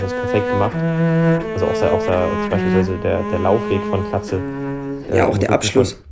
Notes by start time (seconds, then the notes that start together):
0.00 B3
0.72 E3
1.41 A3
2.15 G#3
2.53 F#3
2.84 G#3
4.31 C#3